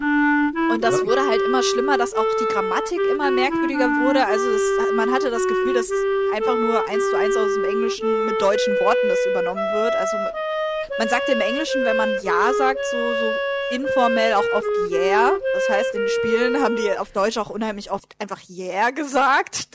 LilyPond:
\new Staff \with { instrumentName = "clarinet" } { \time 4/4 \tempo 4 = 113 d'4 e'8 fis'8 g'2 | a'4. g'8 fis'8 e'8 d'4 | g'2 fis'4 g'4 | a'4 g'2 a'4 |
b'2 e''4. dis''8~ | dis''8 cis''4. c''4 gis'4 | cis''2 c''4 ais'8 gis'8 | g'4 c''4 ais'2 | }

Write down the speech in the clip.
Und das ja. wurde halt immer schlimmer, dass auch die Grammatik immer merkwürdiger wurde. Also das, man hatte das Gefühl, dass einfach nur eins zu eins aus dem Englischen mit deutschen Worten das übernommen wird. Also man sagt im Englischen, wenn man Ja sagt, so, so informell auch oft Yeah. Das heißt, in den Spielen haben die auf Deutsch auch unheimlich oft einfach Yeah gesagt.